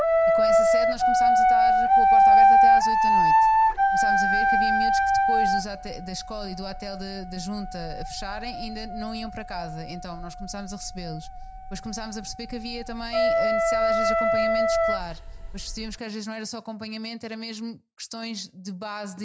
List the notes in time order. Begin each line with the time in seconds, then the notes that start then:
0.00 E5
0.97 F#5
1.87 G5
2.79 A5
3.77 G5
5.62 F#5
13.11 E5